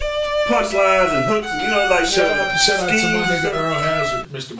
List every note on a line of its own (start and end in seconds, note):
0.00 0.69 D5
0.71 1.42 E5
1.42 2.11 F#5
2.11 2.82 G5
2.82 3.52 F#5
3.52 4.23 E5